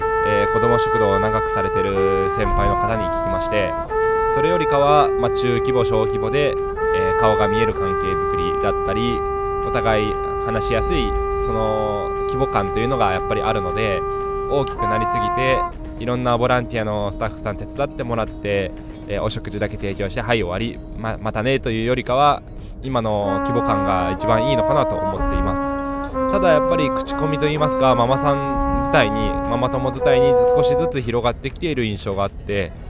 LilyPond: \new Staff \with { instrumentName = "trombone" } { \time 4/4 \tempo 4 = 62 a'2 g'8 f'8 e'4 | a'4 g'2 a'4 | g'1~ | g'2.~ g'16 f'8.~ |
f'16 dis'2.~ dis'8.~ | dis'1 | cis'4 dis'4 cis'4 c'4 | cis'8 c'8 cis'2 b4 | }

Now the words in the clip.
えー、子ども食堂を長くされてる先輩の方に聞きましてそれよりかは、まあ、中規模小規模で、えー、顔が見える関係づくりだったりお互い話しやすいその規模感というのがやっぱりあるので大きくなりすぎていろんなボランティアのスタッフさん手伝ってもらって、えー、お食事だけ提供してはい終わりままたねというよりかは今の規模感が一番いいのかなと思っています。ただやっぱり口コミといいますかママさん自体にママ友自体に少しずつ広がってきている印象があって